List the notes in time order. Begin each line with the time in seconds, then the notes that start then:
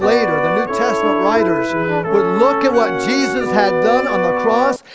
0.00 B3 F#4 B4 D5
0.64 C#4 E4 A4 C#5
1.01 D4
1.36 E4 B4
1.70 E3 G#4
1.87 D4
2.03 A3 C#4 A4
2.69 A#3 F#4 F#5
3.39 B3 D5
4.08 F#4 B4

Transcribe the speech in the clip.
later, the New Testament writers would look at what Jesus had done on the cross